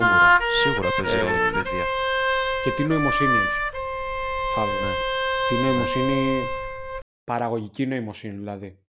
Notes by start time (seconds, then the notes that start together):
0.00 F4
0.39 A#4
0.82 C5
1.03 A#4
1.26 A4
1.52 A#4
1.65 C5
2.89 D5
3.73 C5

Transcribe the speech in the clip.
Σίγουρα, σίγουρα παίζει ρόλο και η Ε, παιδεία. Και τι νοημοσύνη έχεις. Θα έλεγα. Ναι. Τι νοημοσύνη, παραγωγική νοημοσύνη δηλαδή.